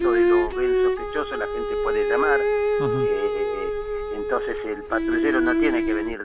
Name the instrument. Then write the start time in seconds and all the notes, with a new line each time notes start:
viola
0.00 F4
0.51 F#4
0.96 G#4
4.90 E4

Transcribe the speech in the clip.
todos y lo ven sospechoso, la gente puede llamar. Entonces el patrullero no tiene que venir